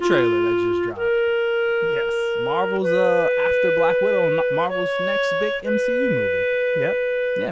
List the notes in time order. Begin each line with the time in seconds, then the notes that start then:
0.00 F4
0.96 A#4
2.81 B4
4.68 C#5
5.63 B4